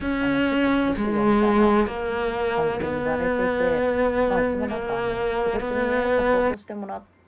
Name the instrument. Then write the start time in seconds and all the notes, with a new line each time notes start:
cello
0.00 C#4
0.96 G#3
1.86 A#3
2.81 B3
4.69 A#3
5.60 B3